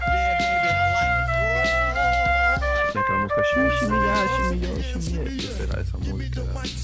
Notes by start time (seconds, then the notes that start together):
0.00 F5
1.27 E5
1.94 F5
2.60 D5
2.95 C5
3.29 D5
3.90 C5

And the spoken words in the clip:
Tinha aquela música Shimi Yo, Shimi Ya. Será essa música?